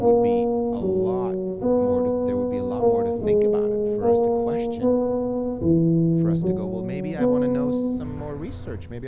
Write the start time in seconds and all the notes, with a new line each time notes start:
0.00 A#3
0.81 F#3
1.61 B3
2.79 A#3
3.22 G#3
4.01 A#3
4.81 B3
5.61 E3
6.43 F#3
7.18 B3